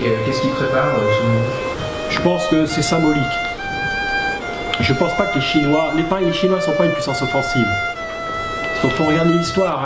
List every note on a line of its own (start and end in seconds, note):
0.00 1.76 C5
1.78 2.67 D#5
2.68 3.57 F5
3.57 4.40 G5
4.40 6.17 F5
6.20 7.07 D5
7.07 7.95 F5
7.95 9.71 E5